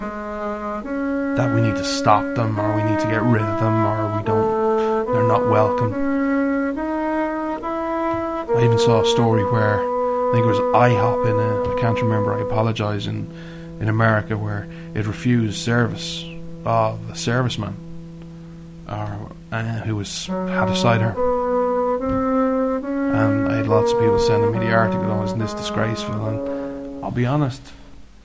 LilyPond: \new Staff \with { instrumentName = "bassoon" } { \time 4/4 \tempo 4 = 71 gis4 cis'2 dis'4 | e'4 a4 b4 cis'4 | dis'4 e'4 ais4 b4~ | b2. e4~ |
e1~ | e1 | fis4 b4 c'4 cis'4 | ais4 fis4 gis4 cis4 | }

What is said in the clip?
That we need to stop them or we need to get rid of them or we don't they're not welcome. I even saw a story where I think it was IHOP in a, I can't remember, I apologise, in, in America where it refused service of a serviceman or, uh, who was had a sidearm. And I had lots of people sending me the article, oh, isn't this disgraceful? And I'll be honest,